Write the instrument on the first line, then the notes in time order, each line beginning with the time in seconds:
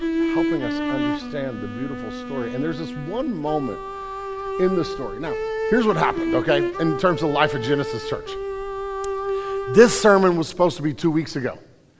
viola
0.00 E4
0.59 D4
1.19 B3
3.46 G4
5.24 A4
5.87 G4
6.15 E4
6.45 F4
6.73 G4
7.06 A4
8.26 G4